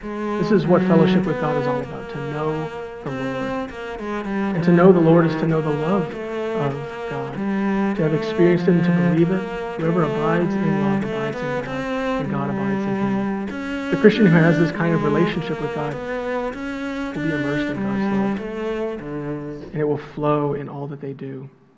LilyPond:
\new Staff \with { instrumentName = "cello" } { \time 4/4 \tempo 4 = 98 gis4 fis4 b4 ais4~ | ais4 c'4 ais8 gis8 g8 f8 | dis4 ais4 a4 ais4 | g4 a4 f4 ais4 |
a4 g4 a8 b8 c'4 | g2 cis'4 d'4 | gis4 ais4 b4 cis'4 | d'4 g4 a4 d4 | }